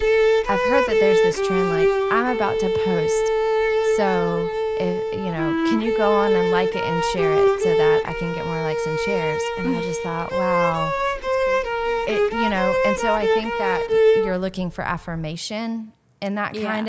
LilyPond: \new Staff \with { instrumentName = "violin" } { \time 4/4 \tempo 4 = 134 a'4 b'4 a'4 g'4~ | g'4 a'2.~ | a'1 | e'4 a'2 ais'4 |
g'4 a'4 ais'2~ | ais'2. c''4 | cis''4 c''4 ais'4 gis'8 ais'8 | c''4 ais'8 a'8 ais'4 a'4 | }